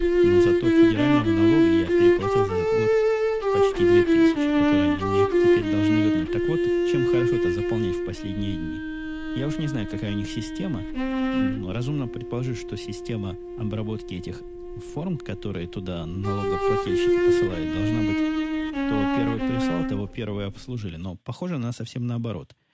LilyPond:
\new Staff \with { instrumentName = "viola" } { \time 4/4 \tempo 4 = 96 f'4 e'8 d'8 e'4 f'8 g'8 | a'4. g'8 f'8 e'8 d'4 | g'8 f'8 dis'4 f'2~ | f'4 dis'2.~ |
dis'4. c'4 f'4.~ | f'1~ | f'2 g'4 f'4 | dis'2 cis'4 c'4 | }